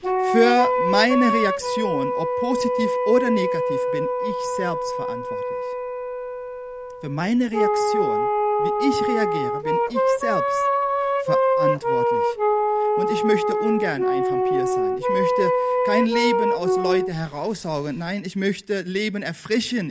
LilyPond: \new Staff \with { instrumentName = "saxophone" } { \time 4/4 \tempo 4 = 112 fis'4 b'4 cis''4 b'4~ | b'1~ | b'1~ | b'2 gis'2~ |
gis'2 ais'8 c''8 cis''4~ | cis''4 c''4 ais'4 gis'4~ | gis'2 fis'2 | b'2 ais'4 fis'4 | }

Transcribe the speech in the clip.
für meine Reaktion, ob positiv oder negativ, bin ich selbst verantwortlich. Für meine Reaktion wie ich reagiere, bin ich selbst verantwortlich. Und ich möchte ungern ein Vampir sein. Ich möchte kein Leben aus Leuten heraussaugen. Nein, ich möchte Leben erfrischen.